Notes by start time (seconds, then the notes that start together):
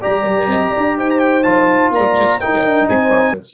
0.00 G3 G4 D5 A#5
0.47 C4 D#5
0.70 D5
0.77 D4
0.97 D#4 C5 G5
1.10 A#5
1.19 G5
1.43 F4 A5
1.90 A#3 D5 A#5
2.39 D#4 A#4 G5
2.64 D4
2.88 C4 C5 G#5